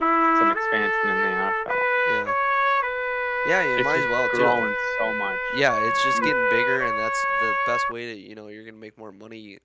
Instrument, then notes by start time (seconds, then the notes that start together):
trumpet
0.00 E4
0.54 A4
1.68 B4
2.25 C#5
2.82 B4
5.66 C#5
6.21 B4
6.79 C#5